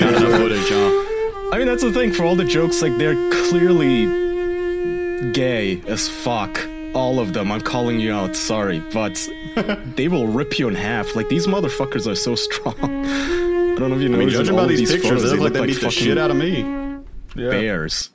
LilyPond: \new Staff \with { instrumentName = "viola" } { \time 4/4 \tempo 4 = 113 f'4 g'4 a'8 g'8 f'4~ | f'1~ | f'2. dis'4~ | dis'1~ |
dis'2. gis'4~ | gis'1 | cis'4 f'4 fis'2~ | fis'2 f'4 cis'4 | }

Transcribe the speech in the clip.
Not enough footage, huh? I mean, that's the thing for all the jokes. Like, they're clearly gay as fuck. All of them. I'm calling you out. Sorry, but they will rip you in half. Like these motherfuckers are so strong. I don't know if you know. I mean, judging by these pictures, photos, they look like they beat the shit out of me. yeah. bears.